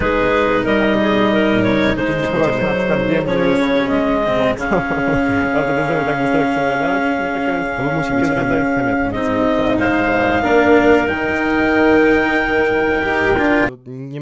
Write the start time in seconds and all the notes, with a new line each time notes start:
0.00 G#3 D#4 G#4 B4
0.63 G3 A#4 D#5
1.01 G#4
1.32 A#4
1.62 C#5
1.96 G#3 G#4 C5
2.60 F#3
3.26 F3 C#4 C#5
3.59 C#3
3.88 G#3 D#5
4.25 C4
4.57 C#3 C#4 F5
7.84 C#4
9.11 C4 D#4 D#5
9.78 G#3 C5 F5
10.42 A#3 D4 A#4
11.07 D#3 D#4 G5
13.02 D#4 G4
13.37 D4 F4